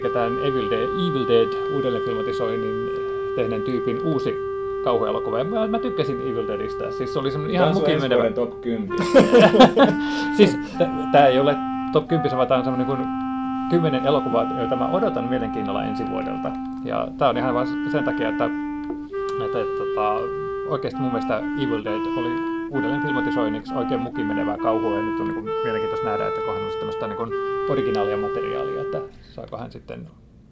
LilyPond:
\new Staff \with { instrumentName = "clarinet" } { \time 4/4 \tempo 4 = 66 g'1~ | g'1~ | g'4.~ g'16 f'4 d'4 c'16~ | c'4~ c'16 b8 c'2~ c'16~ |
c'2. d'4~ | d'4 g'2 c'8 d'8 | e'4 d'4 c'8 d'8 e'4 | a'2 g'2 | }